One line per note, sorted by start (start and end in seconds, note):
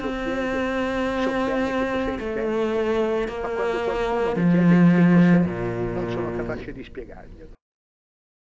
0.00 2.18 C4
2.19 3.28 A3
3.28 4.36 A#3
4.36 5.45 F3
5.45 6.55 A#2